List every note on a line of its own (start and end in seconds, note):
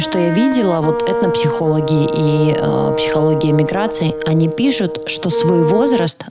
0.00 0.80 D#4
0.81 1.62 A#3
1.63 5.28 D#3
5.29 6.07 A#3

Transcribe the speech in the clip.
что я видела, вот этнопсихологи и э, психология миграции, они пишут, что свой возраст